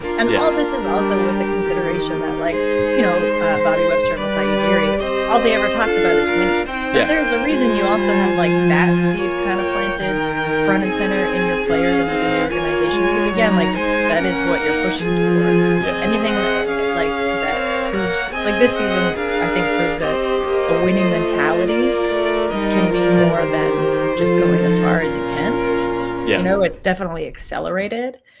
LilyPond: <<
  \new Staff \with { instrumentName = "violin" } { \time 4/4 \tempo 4 = 72 ais'2. c''4~ | c''4 d''4 dis''4 f''4 | g''4 gis''2~ gis''8 g''8~ | g''4 gis''4 f''4 gis''4 |
ais''8 gis''8 fis''4 gis''4. fis''8 | f''4. fis''8 gis''8 fis''8 f''4 | dis''2 d''4 dis''8 d''8 | c''2 ais'2 | }
  \new Staff \with { instrumentName = "violin" } { \time 4/4 f'4 g'2 gis'4 | c''4 b'4 c''4 a'8 ais'8 | c''2. cis''4 | ais'4 gis'2 cis''4~ |
cis''8 c''8 ais'4 gis'4 dis''4 | cis''2 dis''4 ais'4 | c''2 ais'2~ | ais'4 a'4 f'2 | }
  \new Staff \with { instrumentName = "viola" } { \time 4/4 d'2 dis'2~ | dis'4 g'2 f'4 | dis'4 f'2. | dis'2 cis'8 dis'8 f'4 |
dis'4 cis'8 dis'8 f'4 gis'4~ | gis'4 ais'4 gis'2 | g'4 f'2 dis'8 f'8 | g'4 f'8 dis'8 cis'2 | }
  \new Staff \with { instrumentName = "cello" } { \time 4/4 ais4 g4 dis4 gis4~ | gis4 g4 c'4 d'4 | c'8 ais8 gis8 g8 f4 ais4 | dis4 c'4 cis'8 c'8 ais8 gis8 |
fis8 gis8 ais4 f4 c'4 | cis'4 c'8 ais8 c'4 d'4 | c'8 ais8 a4 ais8 a8 g8 f8 | dis4 f4 ais,2 | }
>>